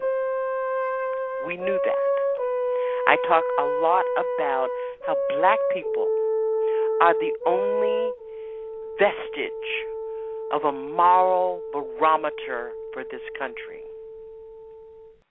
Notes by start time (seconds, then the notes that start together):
0.00 C5
1.58 C#5
2.37 B4
5.00 C#5
5.82 A4
7.40 B4
8.17 A4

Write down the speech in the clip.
We knew that. I talk a lot about how black people are the only vestige of a moral barometer for this country.